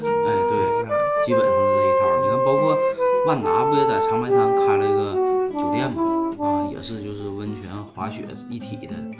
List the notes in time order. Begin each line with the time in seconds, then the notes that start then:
0.00 A#4
0.88 D5
1.28 C5
2.95 B4
3.41 A4
4.24 G4
5.08 F#4
5.50 D4
5.92 E4
6.35 D4